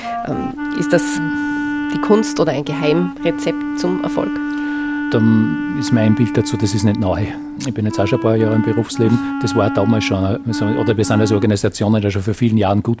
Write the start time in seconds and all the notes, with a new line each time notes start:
0.00 A#3
0.26 C4
0.54 D4
2.62 C#4
3.15 D4
7.85 E4
8.33 D4
8.90 C#4
10.45 D4
10.97 C#4